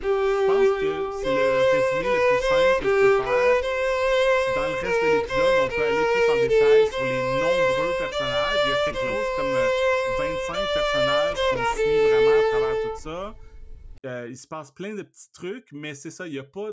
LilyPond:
\new Staff \with { instrumentName = "violin" } { \time 4/4 \tempo 4 = 148 g'2. c''4~ | c''4 b'4 c''4 g'4 | b'4 c''2. | ais'4 c''4 ais'2 |
a'4 c''2. | d''2 c''2~ | c''2 d''2 | c''8 ais'8 a'2. | }